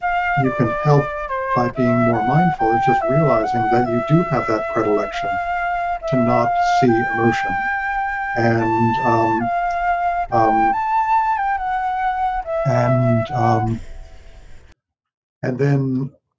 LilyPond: \new Staff \with { instrumentName = "flute" } { \time 4/4 \tempo 4 = 140 f''4 d''2 c''4 | e''4 fis''4 g''4 e''4 | fis''4 e''2. | f''2 e''4 f''4 |
g''1 | a''2 f''2 | g''4 a''4. g''8 fis''4~ | fis''4 e''2 fis''4 | }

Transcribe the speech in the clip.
you can help by being more mindful is just realizing that you do have that predilection to not see emotion. And um, um, and um, and then